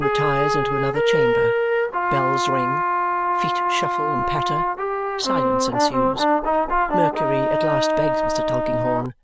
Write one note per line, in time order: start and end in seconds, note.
0.00 0.94 G#4
0.94 1.89 A#4
1.93 4.77 F4
4.77 5.24 G4
5.24 5.71 C4
5.73 5.92 D4
5.92 6.15 C4
6.18 6.42 D4
6.44 6.68 D#4
6.69 6.89 F4
6.89 7.13 D4
7.14 9.05 D#4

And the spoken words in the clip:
retires into another chamber Bells ring, feet shuffle and patter, silence ensues. Mercury at last begs Mr. Tulkinghorn